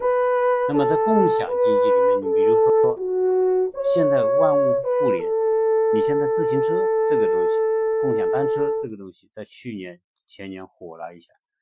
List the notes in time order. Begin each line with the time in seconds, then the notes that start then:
0.00 B4
0.72 A4
1.47 B4
2.22 A4
2.96 F#4
3.74 C#5
4.84 B4
5.19 A4